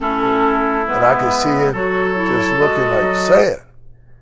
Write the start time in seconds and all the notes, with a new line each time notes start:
0.00 A3 C#4 E4 A4
0.87 G#3 B3 B4
1.72 F#3 F#4 A4 C#5
2.14 E4
2.57 G#3 F#4 D#5
3.00 F#3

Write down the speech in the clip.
hmm. and I could see him just looking like sad.